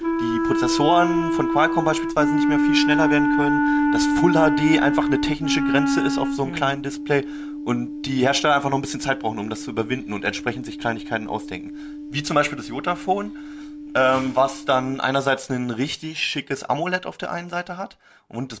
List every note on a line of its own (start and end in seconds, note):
0.00 2.14 E4
2.15 5.36 D4
5.38 6.42 C#4
6.42 14.99 D4